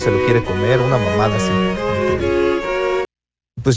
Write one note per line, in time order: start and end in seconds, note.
0.00 0.42 B2
0.00 0.45 D#4
0.00 0.43 F#4
0.00 0.44 B4
0.44 0.67 B3
0.44 0.89 F#4
0.44 1.21 B4
0.44 2.19 D#5
0.67 0.89 A#3
0.89 1.32 G#3
0.89 1.32 G#4
1.22 1.75 C#5
1.32 1.75 F#3
1.32 1.76 A#4
1.75 2.18 G#3
1.75 1.96 G#4
1.75 2.19 C5
1.96 2.17 F#4
2.17 2.62 C#4
2.17 2.61 F4
2.17 2.61 G#4
2.17 3.05 C#5
2.61 3.05 A#3
2.61 3.05 F#4
2.61 3.05 A#4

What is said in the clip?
se lo quiere comer, una mamada así, entendí. Pues